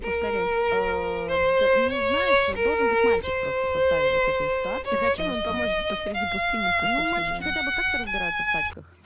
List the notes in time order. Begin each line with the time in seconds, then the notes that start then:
0.02 A#4
1.27 C5
1.89 C#5
2.55 A#4
3.22 C5
4.84 C#5
5.17 D#5
6.13 F5
7.40 F#5
8.06 G#5